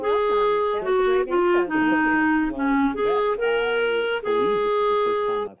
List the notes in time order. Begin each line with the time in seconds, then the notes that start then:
0.00 G#4
0.82 F#4
1.28 F4
1.66 D#4
2.54 C#4
2.94 G#4
3.37 A#4
4.22 G#4